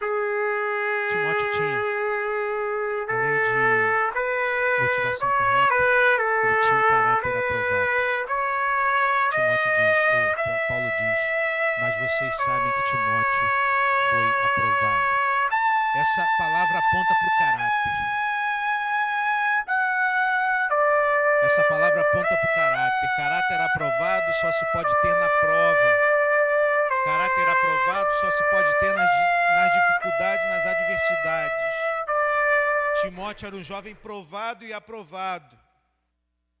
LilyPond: \new Staff \with { instrumentName = "trumpet" } { \time 4/4 \tempo 4 = 58 gis'2. a'4 | b'4 cis''8 b'8 a'4 b'4 | cis''4 dis''4 e''2 | cis''2. a''4~ |
a''4 gis''2 fis''4 | d''4. e''8 fis''4 e''4 | d''2 c''4 d''4 | f''4 e''2 d''4 | }